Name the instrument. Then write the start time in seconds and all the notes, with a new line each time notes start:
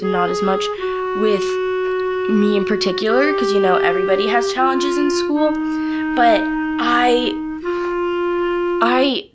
clarinet
0.00 G#4
0.77 F#4
3.06 G4
4.57 F4
5.32 D#4
7.62 F4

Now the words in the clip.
and not as much with me in particular, because, you know, everybody has challenges in school. But I, I